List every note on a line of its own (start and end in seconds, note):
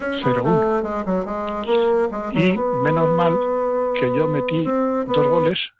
0.00 0.21 C#4
0.22 0.43 B3
0.43 0.83 A3
0.83 1.04 G#3
1.05 1.25 F#3
1.25 1.66 G#3
1.66 2.08 A#3
2.11 2.32 G#3
2.34 2.54 F#3
2.54 4.63 B3
4.63 5.06 C4
5.07 5.49 B3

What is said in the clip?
0-1. Y menos mal que yo metí dos goles,